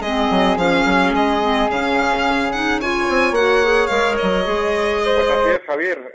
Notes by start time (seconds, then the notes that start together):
0.00 G#3 C4 G#4 D#5
0.30 F#3
0.57 F3 C#4 F5
0.85 F#3
1.13 G#3 D#5
1.41 C4
1.69 C#3 C#4 F5
2.52 D#4 F#5
2.79 F4 C#5 G#5
3.09 C4
3.31 A#3 F#4 F#5
3.63 G#4
3.87 G#3 A#4 F5
4.17 F#3 D#5
4.44 G#3 G#4
5.05 C5